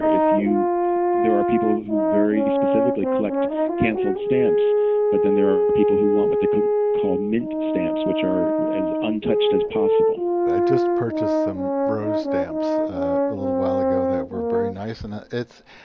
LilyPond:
\new Staff \with { instrumentName = "horn" } { \time 4/4 \tempo 4 = 130 dis'4 f'2. | dis'4 cis'4. c'8 cis'8 dis'8 | f'8 fis'8 gis'2.~ | gis'1 |
dis'1 | gis'4 a'4 f'2 | dis'4 cis'4 dis'8 cis'8 dis'4 | cis'4 c'2 ais4 | }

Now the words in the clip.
If you, there are people who very specifically collect canceled stamps, but then there are people who want what they call mint stamps, which are as untouched as possible. I just purchased some rose stamps uh, a little while ago that were very nice, and it's